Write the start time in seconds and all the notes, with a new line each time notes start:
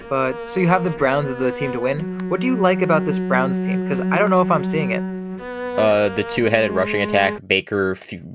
0.00 A#3
1.00 B3
1.96 F#3
5.38 B3
5.90 A#3
6.40 G#3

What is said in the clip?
But so you have the Browns as the team to win. What do you like about this Browns team? Because I don't know if I'm seeing it. Uh, the two-headed rushing attack, Baker f-